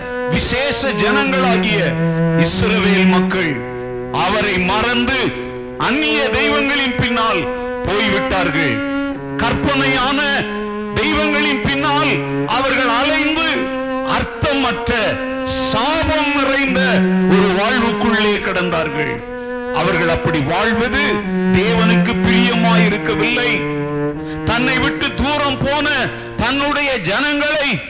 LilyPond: \new Staff \with { instrumentName = "cello" } { \time 4/4 \tempo 4 = 72 b8 ais8 gis8 fis8 e4 fis4 | b,2. a4 | b4. c'8 cis'4 cis4 | gis2 cis4 cis'4 |
c'4 ais4 c'4 cis'4 | fis4 gis4 ais4 b4~ | b8 ais8 gis8 fis8 f8 fis8 f8 dis8 | d4 dis4 ais,2 | }